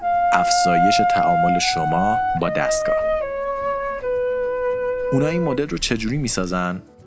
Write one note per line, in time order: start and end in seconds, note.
0.00 1.59 F5
1.59 2.39 F#5
2.41 3.21 D#5
3.21 4.01 C#5
4.01 5.61 B4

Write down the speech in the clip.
افزایش تعامل شما با دستگاه. اونا این مدل رو چجوری می‌سازن؟